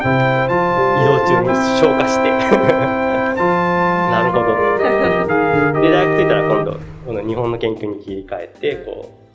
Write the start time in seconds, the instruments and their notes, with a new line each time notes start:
0.00 tuba C3, trombone E4, horn C5, trumpet G5
0.48 tuba F3, trombone F4, trumpet A5
0.76 tuba G3
0.98 tuba A3
1.25 tuba F3
1.46 tuba C4, trombone E4, trumpet G5
3.36 tuba F3, trombone F4, trumpet A5
4.32 tuba A#3, horn A#4, trumpet D5
4.55 tuba G#3
4.76 tuba G3, trombone G4, trumpet D#5
5.03 tuba F3
5.25 tuba D#3, trombone G#4, trumpet F5
5.52 tuba D3
5.73 tuba D#3, trombone G4, trumpet D#5